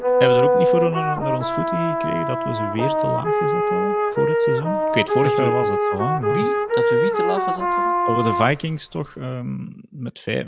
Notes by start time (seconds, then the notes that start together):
0.00 B3
0.94 F#4
1.20 D#4
1.40 E4
2.79 D#4
3.24 G#4
4.15 A#4
4.63 D#4
5.07 G#4
5.98 F#4
6.22 G#4
6.69 A#4
7.13 G#4
7.35 F#4
7.59 F4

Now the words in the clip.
Hebben we er ook niet voor naar, naar ons voeten gekregen dat we ze weer te laag gezet hadden voor het seizoen? Ik weet, vorig jaar was het zo. Hè, maar... Wie? Dat we wie te laag gezet hadden? Dat we de Vikings toch um, met vijf...